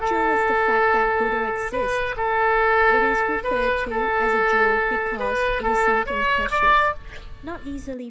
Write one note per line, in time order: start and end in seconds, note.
0.00 1.71 A4
1.71 2.15 B4
2.16 3.43 A4
3.43 3.86 B4
3.90 5.19 A4
5.19 5.62 B4
5.62 6.05 A4
6.05 6.49 C#5
6.50 6.94 D5